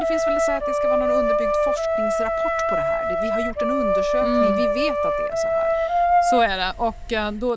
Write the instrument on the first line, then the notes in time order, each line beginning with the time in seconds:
flute
0.00 E5
0.59 D5
1.76 E5
3.55 D5
5.30 E5
5.87 F5